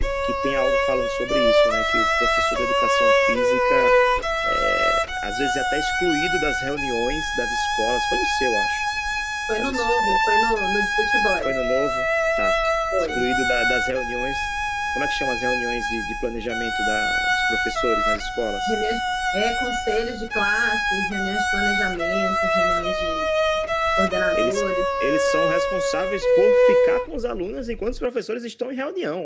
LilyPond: \new Staff \with { instrumentName = "violin" } { \time 4/4 \tempo 4 = 71 cis''4. d''8 e''4 cis''4 | b'4 e''4 fis''2 | gis''2.~ gis''8 a''8~ | a''8 gis''4 e''2 fis''8~ |
fis''8 gis''2. fis''8~ | fis''4 e''8 fis''2~ fis''8 | gis''4 fis''4 e''4 dis''4 | e''8 dis''8 cis''2 b'4 | }